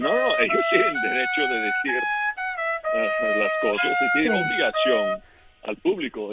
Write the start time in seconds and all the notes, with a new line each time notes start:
0.00 D#5
0.48 E5
0.93 F#5
1.86 G#5
2.36 F#5
2.56 E5
2.83 D#5
3.76 F5
4.26 F#5
4.73 D#5